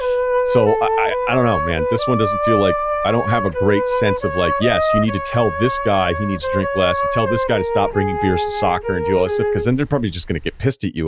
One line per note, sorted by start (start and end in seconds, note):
0.00 0.66 B4
0.66 1.09 A4
1.09 1.29 B4
1.29 1.73 C#5
1.76 1.98 B4
1.98 3.07 D5
3.07 3.51 C#5
3.53 4.19 B4
4.20 4.61 C#5
4.61 5.05 D#5
5.07 6.39 C#5
6.42 6.62 C5
6.62 7.26 C#5
7.26 7.47 C5
7.47 7.92 A#4
7.93 8.81 G#4
8.83 9.25 A#4
9.25 9.69 G#4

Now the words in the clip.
so I, I, I don't know, man. This one doesn't feel like I don't have a great sense of like, yes, you need to tell this guy he needs to drink less and tell this guy to stop bringing beers to soccer and do all this stuff because then they're probably just going to get pissed at you.